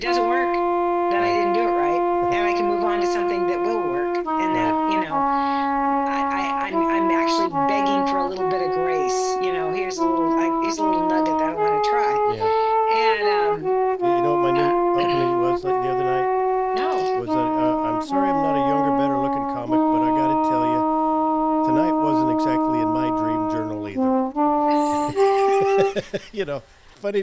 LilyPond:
\new Staff \with { instrumentName = "saxophone" } { \time 4/4 \tempo 4 = 74 f'1~ | f'4~ f'16 dis'4 cis'4.~ cis'16~ | cis'16 e'4 cis'4 fis'4.~ fis'16~ | fis'16 e'4 dis'4 gis'4 a'8.~ |
a'16 gis'8 fis'8 f'2 fis'8.~ | fis'4~ fis'16 dis'4 cis'4.~ cis'16~ | cis'16 dis'2.~ dis'8.~ | dis'4. c'8 d'4 g'4 | }